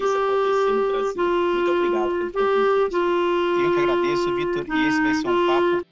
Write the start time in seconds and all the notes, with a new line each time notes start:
0.00 G4
1.15 F4
2.33 G4
2.90 F4
4.67 D#4
5.23 F4